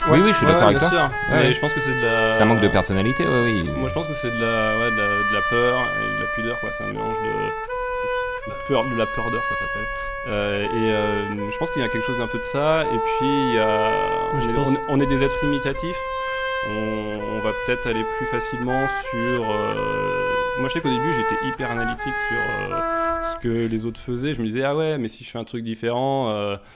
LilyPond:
\new Staff \with { instrumentName = "oboe" } { \time 4/4 \tempo 4 = 82 e'4 fis'8 gis'8 a'2 | cis''4 d''2.~ | d''4. a'4 b'4 cis''8~ | cis''2~ cis''8 a'4 b'8~ |
b'4. a'2~ a'8~ | a'8 b'4 c''2 b'8~ | b'8 a'4 g'8 c''8 a'8 b'4~ | b'8 a'4 gis'16 fis'16 gis'4 e'4 | }